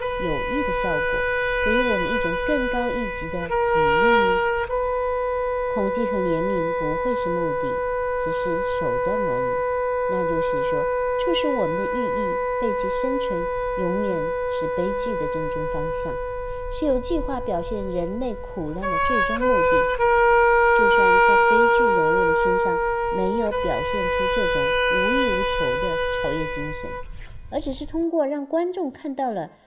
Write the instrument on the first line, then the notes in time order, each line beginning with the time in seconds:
oboe
0.00 B4
3.49 A#4
4.68 B4
18.81 C#5
19.40 B4
19.98 A#4
23.50 B4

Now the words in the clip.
有益的效果，给予我们一种更高一级的愉悦呢？恐惧和怜悯不会是目的，只是手段而已。那就是说，促使我们的寓意被其生存，永远是悲剧的真正方向，是有计划表现人类苦难的最终目的。就算在悲剧人物的身上没有表现出这种无欲无求的超越精神，而只是通过让观众看到了